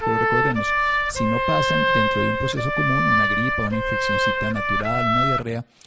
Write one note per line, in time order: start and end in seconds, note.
0.00 0.55 A4
0.55 1.12 D5
1.15 2.56 C5
2.56 3.70 D5
3.71 4.54 C5
4.54 4.83 D5
4.83 5.41 E5